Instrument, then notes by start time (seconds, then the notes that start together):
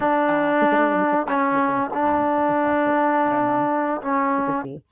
trombone
0.00 D4
1.26 C#4
1.93 D4
4.01 C#4